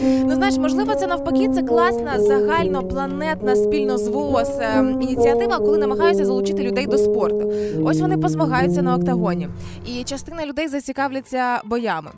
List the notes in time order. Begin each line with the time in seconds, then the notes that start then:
0.00 C4
0.86 C#4
1.29 C4
1.68 A#3
2.12 G#3
2.57 F#3
3.40 G#3
4.28 C#4
4.72 C4
5.16 A#3
5.57 G#3
5.98 G3
6.86 G#3
7.70 D#3
8.57 F3